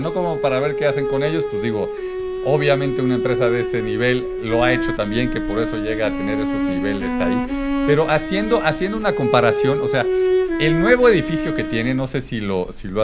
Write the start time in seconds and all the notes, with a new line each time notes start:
0.00 G#4
1.97 F#4
4.48 E4
5.01 D#4
6.01 C#4
7.00 B3
7.48 C#4
7.98 D#4
9.01 G#4
10.00 F#4
10.47 E4
11.00 D#4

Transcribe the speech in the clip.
no como para ver qué hacen con ellos, pues digo, obviamente una empresa de ese nivel lo ha hecho también, que por eso llega a tener esos niveles ahí. Pero haciendo, haciendo una comparación, o sea, el nuevo edificio que tiene, no sé si lo, si lo